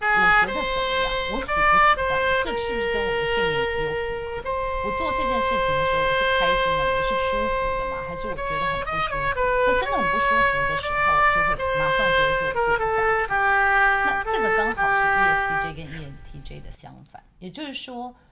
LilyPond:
\new Staff \with { instrumentName = "oboe" } { \time 4/4 \tempo 4 = 122 gis'4 c''2 d''4 | c''4 ais'2.~ | ais'4 c''2.~ | c''1~ |
c''4 cis''4 dis''8 cis''8 b'4 | cis''2 d''4. c''8~ | c''4. ais'8 a'4 g'4~ | g'4 a'4 g'2 | }